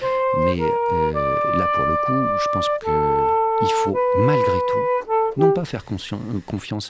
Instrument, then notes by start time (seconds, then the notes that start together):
saxophone
0.00 C5
0.57 A#4
1.12 D5
2.81 A4
3.92 B4
5.05 A4
5.34 G4